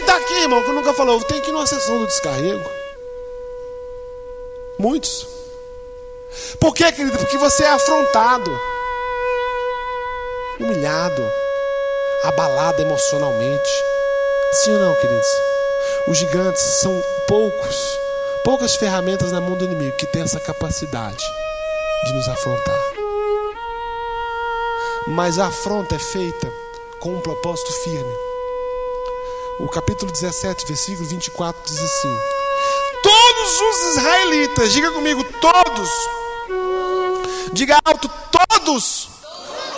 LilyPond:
\new Staff \with { instrumentName = "violin" } { \time 4/4 \tempo 4 = 51 b'4 cis''4. b'4.~ | b'2 cis''4 b'4~ | b'4 cis''2.~ | cis''1~ |
cis''2 dis''4 cis''8 gis'8 | ais'2. b'4~ | b'2. cis''4 | b'2 ais'4 fis'4 | }